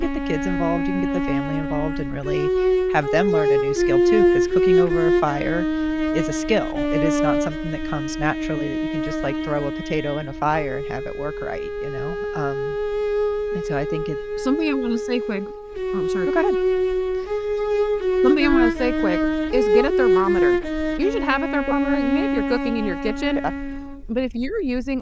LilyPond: \new Staff \with { instrumentName = "viola" } { \time 4/4 \tempo 4 = 80 cis'2. fis'4 | gis'4 f'4 fis'8 f'8 dis'4~ | dis'4 d'4 dis'2~ | dis'2 gis'2~ |
gis'1~ | gis'4 fis'2 gis'4 | fis'8 e'8 dis'4 gis'8 fis'8 f'8 dis'8 | cis'1 | }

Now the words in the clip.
get the kids involved, you can get the family involved, and really have them learn a new skill too. Because cooking over a fire is a skill. It is not something that comes naturally that you can just like throw a potato in a fire and have it work right, you know? Um, and so I think it. Something I want to say quick. Oh, sorry. Go ahead. Something I want to say quick is get a thermometer. You should have a thermometer, even if you're cooking in your kitchen. Yeah. But if you're using